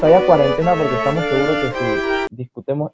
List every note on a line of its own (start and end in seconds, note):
0.00 0.57 B3
0.00 0.30 F#4
0.00 0.61 B4
0.00 0.60 D5
0.30 0.58 G#4
0.60 1.15 A3
0.60 1.73 A4
0.60 1.15 C#5
0.60 1.16 E5
1.15 1.72 D4
1.15 1.70 D5
1.15 1.73 F5
1.70 2.27 E4
1.70 2.27 G4
1.70 1.98 C5
1.70 2.27 G5
2.01 2.27 A#4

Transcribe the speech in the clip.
que haya cuarentena porque estamos seguros que si discutemos,